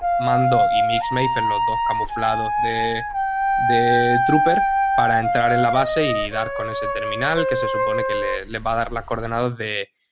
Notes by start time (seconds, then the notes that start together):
0.00 F5
1.00 A#5
2.09 G#5
3.12 G5
5.22 F5
5.74 D#5
6.30 C#5
7.35 C5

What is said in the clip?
Mando y Mix Mayfield, los dos camuflados de, de Trooper, para entrar en la base y dar con ese terminal que se supone que le, va a dar las coordenadas de,